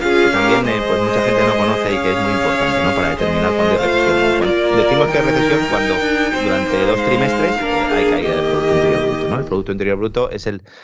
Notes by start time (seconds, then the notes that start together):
0.00 C#4 F4 G#4 F5
0.33 G4 A#4
0.62 G#3 G#4 C5 D#5
1.88 C#4 C#5 F5
3.16 G#3 C5 D#5
3.77 A3 F4 F5
4.41 A#3 A#4 D5
5.06 D#3 D#4 G5
5.69 D#4
6.00 D4
6.31 C4 C5
6.66 A#3
6.93 G#3 F5
7.60 A#3 D4 A#4
7.89 G#4
8.21 D#3 A#3 G4 D#5